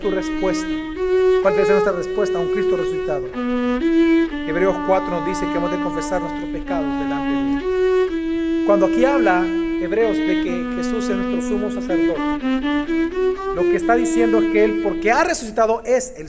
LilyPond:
\new Staff \with { instrumentName = "viola" } { \time 4/4 \tempo 4 = 126 dis'2 fis'4 gis'4 | fis'2. b4 | e'4 d'2.~ | d'2 cis'2 |
fis'4 e'2.~ | e'4 dis'4 b2~ | b4 e'8 d'8 c'8 d'8 e'8 fis'8 | g'8 f'8 e'2. | }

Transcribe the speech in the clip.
tu respuesta? ¿Cuál debe ser nuestra respuesta a un Cristo resucitado? Hebreos 4 nos dice que hemos de confesar nuestros pecados delante de Él. Cuando aquí habla Hebreos de que Jesús es nuestro sumo sacerdote, lo que está diciendo es que Él, porque ha resucitado, es el